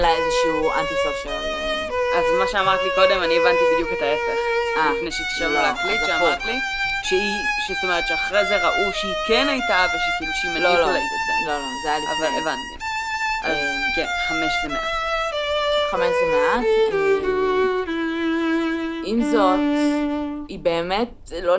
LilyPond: \new Staff \with { instrumentName = "violin" } { \time 4/4 \tempo 4 = 94 b'4 cis''4 dis''4 b'4 | cis''4 b'4 ais'2 | fis''4 f''4 g''4 gis''4 | g''4 f''4 dis''4 f''4 |
g''4 a''4 ais''2 | a''4 g''4 f''4 e''4 | d''4 b'4 a'8 g'8 fis'4 | e'2 d'2 | }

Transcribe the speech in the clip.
לה איזשהו antisocial. אה, אז מה שאמרת לי קודם, אני הבנתי בדיוק את ההפך. אה, לפני שהתשאלנו לא, להקליט, שאמרת הפוך. לי, שהיא, שזאת אומרת שאחרי זה ראו שהיא כן הייתה, ושכאילו שהיא לא, לא, manipulated. לא, לא, זה היה לפני. אבל הבנתי. אז אה, כן, חמש זה מעט. חמש זה מעט. אמ, עם זאת, היא באמת, לא